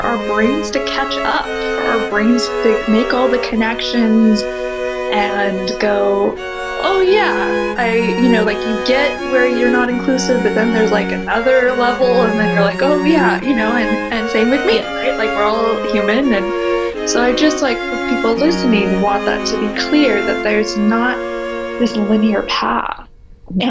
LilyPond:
<<
  \new Staff \with { instrumentName = "violin" } { \time 4/4 \tempo 4 = 85 dis''4 e''4 fis''4 e''4~ | e''4 dis''2.~ | dis''4 fis''4 gis''4 ais''4 | gis''2 fis''2 |
f''8 fis''8 gis''4 ais''4 gis''4 | fis''4 f''4 dis''4 cis''4 | dis''4 f''4 dis''2 | f''4 cis''2. | }
  \new Staff \with { instrumentName = "violin" } { \time 4/4 c''4 cis''4 dis''4 cis''4~ | cis''4 b'2.~ | b'4 cis''4 b'4 ais'4 | dis''4 cis''8 gis'8 ais'2 |
cis''2. c''4 | cis''8 dis''8 d''8 cis''8 c''4 ais'4 | gis'8 fis'8 f'4 ais'4 gis'8 fis'8 | f'1 | }
  \new Staff \with { instrumentName = "viola" } { \time 4/4 gis'2 a'4 gis'4 | g'4 fis'2.~ | fis'2 f'4 fis'4~ | fis'4 f'4 cis'2 |
ais'4 gis'4 fis'8 f'8 dis'4 | ais'4 gis'2 f'4 | dis'4 cis'2 c'4~ | c'4 ais2. | }
  \new Staff \with { instrumentName = "cello" } { \time 4/4 gis4 cis'4 c'4 cis'8 b8 | ais4 b2.~ | b4 ais4 gis4 fis4 | b4 cis'4 fis2 |
ais8 gis8 fis8 f8 fis4 gis4 | ais8 c'8 cis'4 gis4 ais4 | c'4 cis'4 fis4 gis4 | a4 ais2. | }
>>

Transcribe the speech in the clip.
our brains to catch up for our brains to make all the connections and go oh yeah i you know like you get where you're not inclusive but then there's like another level and then you're like oh yeah you know and and same with me yeah. right? Like we're all human and so i just like for people listening want that to be clear that there's not this linear path yeah.